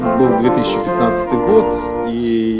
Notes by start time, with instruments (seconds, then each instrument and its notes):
0.00 bassoon F3, saxophone A3 C4, flute F4
0.21 bassoon E3, saxophone G3, flute G4
0.41 bassoon D3, saxophone F3 F4, flute A4
0.63 saxophone G3, flute A#4
0.84 bassoon F3, saxophone A3, flute C5
1.26 bassoon A#2, saxophone D4, flute A#4